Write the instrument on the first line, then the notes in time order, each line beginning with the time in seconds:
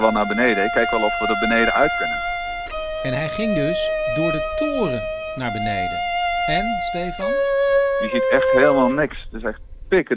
violin
0.00 F5
2.70 D#5
5.42 F5
7.20 C#5
8.10 C5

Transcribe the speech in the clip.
wel naar beneden, ik kijk wel of we er beneden uit kunnen. En hij ging dus door de toren naar beneden. En, Stefan? Je ziet echt helemaal niks, het is echt pikken